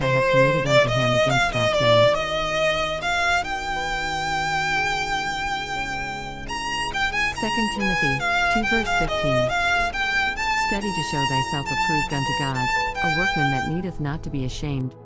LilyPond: \new Staff \with { instrumentName = "violin" } { \time 4/4 \tempo 4 = 139 c''4. d''8 dis''4 f''8 dis''8 | d''4 dis''2 f''4 | g''1~ | g''2. ais''4 |
g''8 gis''8 ais''4 gis''4 f''4 | g''8 f''8 dis''4 f''4 g''4 | a''4 ais''2 a''4 | ais''4 a''4 g''2 | }